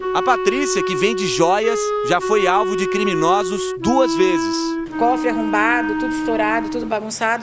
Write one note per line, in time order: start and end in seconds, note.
0.00 1.60 F#4
1.60 2.14 G#4
2.18 3.79 F#4
3.79 4.87 E4
4.88 6.90 D#4